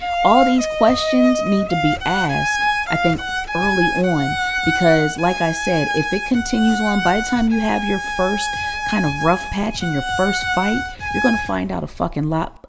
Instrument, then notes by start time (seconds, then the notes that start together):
violin
0.00 F5
0.57 D#5
1.69 F5
2.00 F#5
2.29 G#5
2.86 F5
3.18 F#5
3.47 G#5
4.03 F#5
5.17 G#5
6.33 F#5
7.50 G#5
9.80 F#5
10.99 G#5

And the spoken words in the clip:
All these questions need to be asked, I think, early on because like I said, if it continues on by the time you have your first kind of rough patch in your first fight, you're going to find out a fucking lot